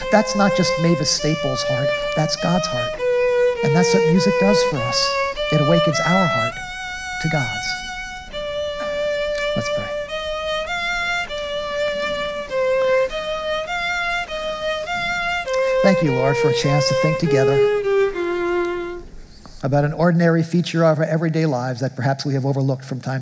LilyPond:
\new Staff \with { instrumentName = "violin" } { \time 4/4 \tempo 4 = 101 c''2 d''2 | dis''4 b'4 ais'4 b'4 | cis''4 d''4 e''4 fis''4~ | fis''2 d''2~ |
d''4 dis''4 f''4 d''4~ | d''4 c''4 dis''4 f''4 | dis''4 f''4 c''4 ais'4 | c''4 gis'4 g'8 f'4. | }